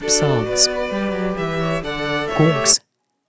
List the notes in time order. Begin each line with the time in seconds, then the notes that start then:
0.00 D4 F#4 A4 D5
0.45 B3 B4
0.90 G3 G4
1.11 F#3
1.36 E3 E5
1.59 C#5
1.82 D3 A4 D5 F#5
2.27 A3 C#5 E5
2.53 G4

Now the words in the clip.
psalms. Kungs,